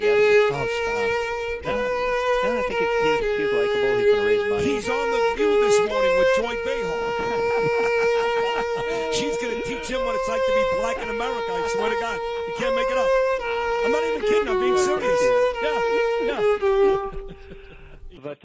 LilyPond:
\new Staff \with { instrumentName = "violin" } { \time 4/4 \tempo 4 = 112 gis'4 ais'2 b'4~ | b'4 ais'4 gis'2~ | gis'4 ais'4 gis'4 c''4 | ais'1~ |
ais'2~ ais'8 c''4.~ | c''8 ais'2. c''8~ | c''4 ais'4. gis'8 fis'4 | b'4 ais'4. gis'8 g'4 | }